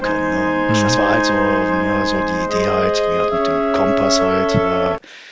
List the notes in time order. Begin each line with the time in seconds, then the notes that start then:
0.00 G#3 D#4 C5 G#5
2.48 G#4 D#5
3.30 C#4 C#5 E5
4.16 A4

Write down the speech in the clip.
können. Ne? Und mhm. das war halt so, ne, so die Idee halt, wie halt mit dem Kompass halt, äh,